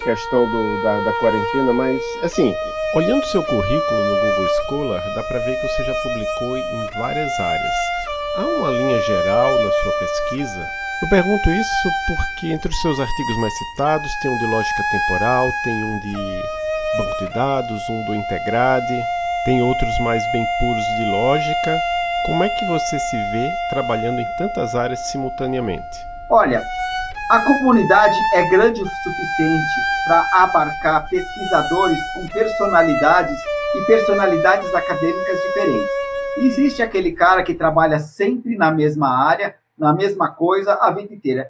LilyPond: \new Staff \with { instrumentName = "violin" } { \time 4/4 \tempo 4 = 52 ais'2 dis''4 d''4 | dis''2 f''4 d''4~ | d''4 g''2 ais''4 | gis''2 dis''4 f''4~ |
f''1~ | f''2. fis''8 gis''8 | a''4 g''2 fis''4 | e''4 d''4 cis''2 | }